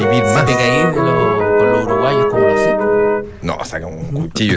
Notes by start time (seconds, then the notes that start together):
0.00 A#3 F#4 C#5 F#5
0.46 B3 B4 D#5
0.72 A#4
0.91 E3 E4 G#4 C#5
1.18 F#3
1.38 G#3 D#4 B4
1.63 B3
1.85 A#3 E4 G4 C#5
2.08 G#3 G#4
2.30 G3 D#4 A#4 D#5
2.77 G#3 G#4 B4